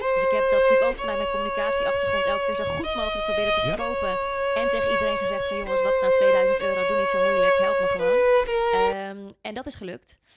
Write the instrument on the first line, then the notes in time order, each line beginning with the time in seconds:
violin
0.00 C5
0.97 C#5
2.83 D#5
3.78 C#5
5.67 C5
6.59 C#5
7.99 B4
8.46 A#4